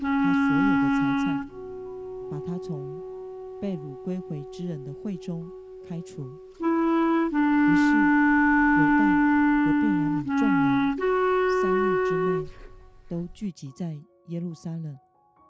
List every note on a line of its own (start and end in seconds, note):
0.00 1.44 C#4
1.44 6.56 F#4
6.59 7.30 E4
7.30 10.23 D4
10.24 10.97 C#4
10.98 12.44 F#4